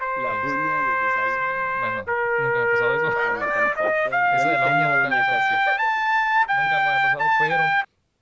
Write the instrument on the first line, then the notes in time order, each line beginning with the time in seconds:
trumpet
0.00 C5
2.07 A#4
3.40 D5
3.76 D#5
4.11 F5
5.10 G5
5.78 A5
6.48 G5
7.18 A5
7.49 G5